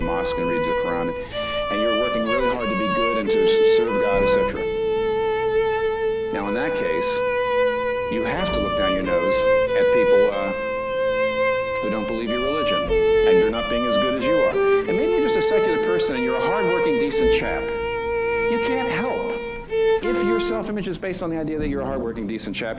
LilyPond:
\new Staff \with { instrumentName = "violin" } { \time 4/4 \tempo 4 = 93 b'2 d''4. cis''16 b'16 | cis''4 a'4 b'4 a'4~ | a'2 b'2~ | b'4 d''4 c''4 b'4 |
c''2. d''4 | a'4 d''4 c''8 g'8 a'4~ | a'4 ais'4. a'8 ais'4~ | ais'2~ ais'8 a'8 f'4 | }